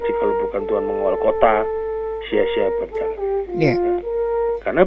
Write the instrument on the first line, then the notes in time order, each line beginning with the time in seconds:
horn
0.00 A#4
0.57 A4
2.30 A#4
2.91 A4
3.17 G4
3.47 F4
4.02 A#4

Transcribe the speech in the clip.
jikalau bukan Tuhan mengawal kota sia-sia berjalan. Ya, karena